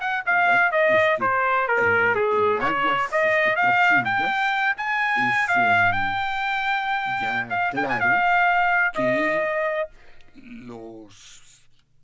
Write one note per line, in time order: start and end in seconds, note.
0.00 0.24 F#5
0.25 0.71 F5
0.71 1.19 D#5
1.21 1.68 C5
1.68 2.15 A#4
2.15 2.60 G#4
2.60 3.07 C#5
3.11 3.56 D#5
3.56 4.03 F5
4.04 4.76 G5
4.77 5.48 G#5
5.48 5.92 F5
5.92 7.47 G5
7.49 7.73 F5
7.75 7.87 G5
7.88 7.99 G#5
7.99 8.94 F5
8.94 9.90 D#5